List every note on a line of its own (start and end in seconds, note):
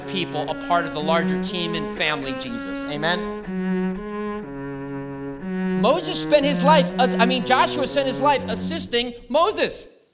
0.00 0.49 C#3
0.49 0.99 C#4
1.00 1.47 F#3
1.47 1.96 G#3
1.98 2.23 A#3
2.24 2.46 C4
2.46 2.94 C#4
2.94 3.43 G#3
3.46 3.95 F#3
3.95 4.42 G#3
4.42 5.40 C#3
5.40 5.89 F#3
5.91 6.40 D#3
6.41 6.89 F3
6.89 7.37 F#3
7.37 7.86 B2
7.87 8.37 C#3
8.37 8.87 F#2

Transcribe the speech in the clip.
people, a part of the larger team and family, Jesus. Amen? Moses spent his life, I mean, Joshua spent his life assisting Moses. Do